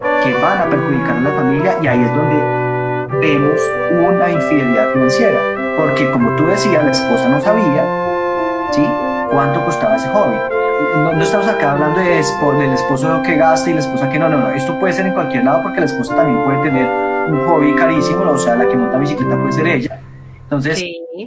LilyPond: <<
  \new Staff \with { instrumentName = "trumpet" } { \time 4/4 \tempo 4 = 97 d''4 cis''2 b'4~ | b'4 d''2 e''4 | d''4 e''4 c''4 g''4 | a''2. g''4~ |
g''4 f''4 g''4 a''4~ | a''4 g''2.~ | g''2 f''2 | e''4 d''2 c''4 | }
  \new Staff \with { instrumentName = "horn" } { \time 4/4 cis''8 b'4. ais'4 fis'4~ | fis'4 b'8 c''8 d''4. c''8~ | c''8 b'8 c''4 g'4 c''4~ | c''2 d''2 |
c''2 ais'4 a'8 ais'8 | c''1~ | c''4. ais'8 a'4 g'4~ | g'4 a'4 g'8 f'8 e'4 | }
  \new Staff \with { instrumentName = "trombone" } { \time 4/4 d'8 fis'8 g'8 cis'8 fis'8 e'8 d'4~ | d'4 g'2.~ | g'2 e'2 | f'1 |
e'4 f'4 e'4 f'4~ | f'4 e'2.~ | e'2 f'4 d'4 | c'2 b4 g4 | }
  \new Staff \with { instrumentName = "tuba" } { \time 4/4 b4 e4 fis4 b,4~ | b,4 g8 a8 b8 g8 c'4 | g4 c'4 c4 c'4 | f4 f'8 e'8 d'8 c'8 ais4 |
c'8 ais8 a4 g4 f8 g8 | a8 ais8 c'2.~ | c'2 d'4 b4 | c'4 f4 g4 c4 | }
>>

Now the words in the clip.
que van a perjudicar a la familia y ahí es donde vemos una infidelidad financiera, porque como tú decías, la esposa no sabía, ¿sí? ¿Cuánto costaba ese hobby? No, estamos acá hablando de, del esposo que gasta y la esposa que no, no, no. Esto puede ser en cualquier lado porque la esposa también puede tener un hobby carísimo, o sea, la que monta bicicleta puede ser ella. Entonces,